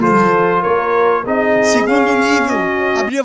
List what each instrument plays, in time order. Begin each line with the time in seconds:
0.00 tuba F3, trombone F4, horn A4, trumpet C5
0.60 tuba A#3, horn A#4, trumpet C#5
1.23 tuba C4, trombone D#4, horn G#4, trumpet D#5
1.86 trombone C#4, tuba C#4, trumpet F5
2.49 horn F#4, trumpet D#5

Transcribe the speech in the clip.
no rio. Segundo nível, a Bíblia